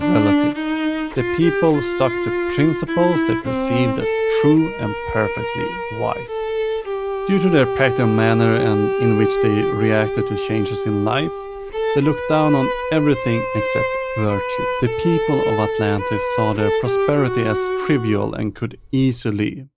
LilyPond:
\new Staff \with { instrumentName = "violin" } { \time 4/4 \tempo 4 = 105 d'4 dis'4 f'8 g'8 f'4~ | f'4 e'4 c'4 a'4 | ais'2. a'4 | g'1~ |
g'1~ | g'8 a'8 b'2 c''4~ | c''4 b'4 a'2 | b'4 a'8 g'8 fis'2 | }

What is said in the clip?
relatives. The people stuck to principles they perceived as true and perfectly wise. Due to their practical manner and in which they reacted to changes in life, they looked down on everything except virtue. The people of Atlantis saw their prosperity as trivial and could easily